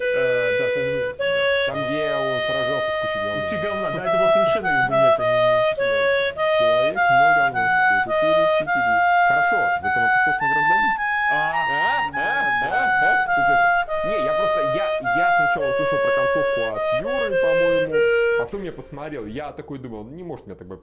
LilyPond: \new Staff \with { instrumentName = "clarinet" } { \time 4/4 \tempo 4 = 104 b'2 cis''4 dis''4~ | dis''2. e''4 | fis''8 e''8 dis''4 cis''4 dis''4 | f''4 fis''4 dis''4 f''4~ |
f''4 fis''4 a''4 gis''4 | ais''4 gis''4 fis''4 f''4 | dis''2 f''4 cis''4~ | cis''4 dis''8 cis''8 c''4 ais'4 | }